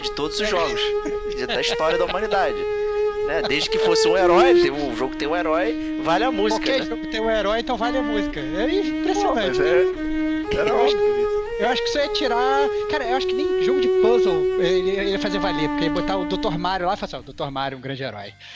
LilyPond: \new Staff \with { instrumentName = "viola" } { \time 4/4 \tempo 4 = 115 gis'2. ais'4 | gis'2. a'4 | f'4 dis'2.~ | dis'2. d'4 |
dis'2 fis'4 dis'4 | gis'2 ais'4 gis'4~ | gis'4 fis'2.~ | fis'8. e'16 d'2. | }